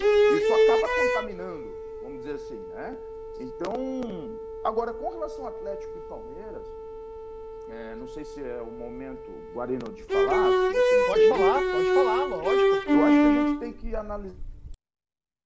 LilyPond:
\new Staff \with { instrumentName = "violin" } { \time 4/4 \tempo 4 = 140 gis'4 a'4 b'4 a'4~ | a'1~ | a'1~ | a'1~ |
a'1~ | a'2.~ a'8 g'8 | fis'4 b'4 a'8 g'8 fis'4~ | fis'4 g'4 d'2 | }